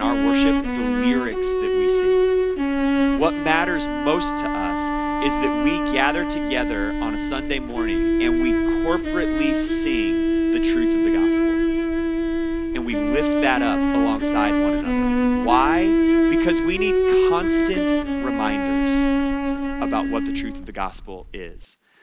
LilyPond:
\new Staff \with { instrumentName = "viola" } { \time 4/4 \tempo 4 = 93 cis'4 b4 fis'2 | cis'4 d'2.~ | d'1 | e'2 dis'4 e'4~ |
e'1 | d'4 cis'4 d'4 b4 | e'2 fis'4 e'8 d'8 | cis'1 | }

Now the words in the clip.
our worship the lyrics that we sing. What matters most to us is that we gather together on a Sunday morning and we corporately sing the truth of the gospel and we lift that up alongside one another. Why? Because we need constant reminders about what the truth of the gospel is.